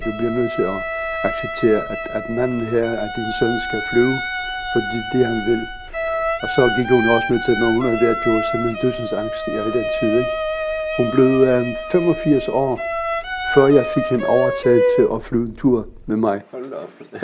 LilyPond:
\new Staff \with { instrumentName = "violin" } { \time 4/4 \tempo 4 = 127 e''1~ | e''2 fis''2~ | fis''1~ | fis''8 e''4 fis''4 g''4 fis''8~ |
fis''8 e''2 dis''4.~ | dis''1~ | dis''2. e''4 | fis''4 dis''4 cis''4 b'4 | }